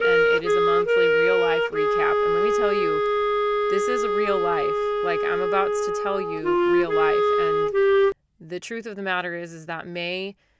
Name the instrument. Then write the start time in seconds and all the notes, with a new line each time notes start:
clarinet
0.00 A#4
0.43 G#4
0.85 A#4
1.72 G#4
6.43 F4
6.86 G#4
7.71 G4